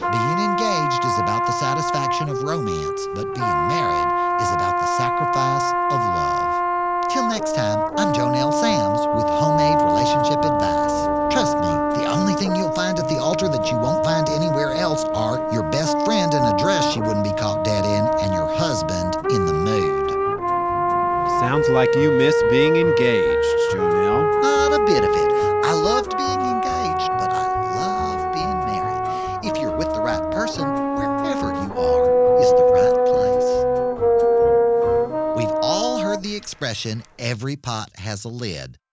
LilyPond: \new Staff \with { instrumentName = "trombone" } { \time 4/4 \tempo 4 = 53 f'2 g'4 f'4~ | f'2~ f'8 dis'8 d'4~ | d'2. dis'4~ | dis'2 d'4 dis'4~ |
dis'4 g'4 f'4 ais'4~ | ais'4 gis'2 fis'4~ | fis'2 dis'4 cis'4 | b2 ais4 dis'4 | }